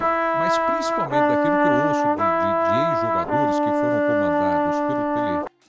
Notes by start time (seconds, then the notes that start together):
0.00 E4
1.10 D4
2.18 E4
3.27 D4